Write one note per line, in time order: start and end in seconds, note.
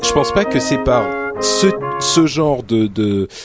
0.00 0.44 A#3
0.00 0.44 F4
0.00 0.68 A#4
0.00 0.42 C#5
0.42 0.89 C4
0.42 0.88 D#4
0.42 0.87 D#5
0.69 2.26 G#4
0.90 1.34 C#4
0.90 1.35 F5
1.35 1.78 G#3
1.35 1.80 C4
1.35 1.80 D#5
1.78 2.22 C#3
1.78 2.26 F4
1.78 2.25 C#5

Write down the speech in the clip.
je pense pas que c'est par ce, ce genre de, de,